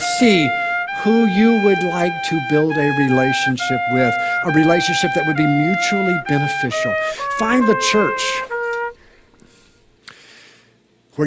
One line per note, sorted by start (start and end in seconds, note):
0.00 0.87 F5
0.87 2.66 G5
2.68 3.08 G#5
3.08 3.53 G5
3.58 4.47 F5
4.47 5.35 G5
5.35 6.24 F5
6.25 6.70 G5
6.70 7.15 D#5
7.17 7.60 C#5
7.60 8.49 C5
8.49 8.94 A#4